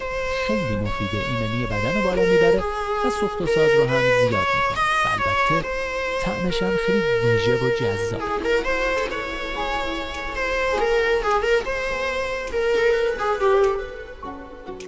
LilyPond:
\new Staff \with { instrumentName = "viola" } { \time 4/4 \tempo 4 = 139 c''2 cis''2 | c''4 ais'4 gis'2 | ais'4 b'4 cis''4 dis''4 | cis''4 c''2 ais'4~ |
ais'2. gis'8 ais'8 | c''4 cis''2. | c''4 ais'4 gis'8 ais'8 c''4~ | c''4 ais'4. gis'8 g'4 | }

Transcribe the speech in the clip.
خیلی مفیده ایمنی بدن رو بالا می‌بره و سوخت و ساز رو هم زیاد می‌کنه. و البته طعمش هم خیلی ویژه و جذابه.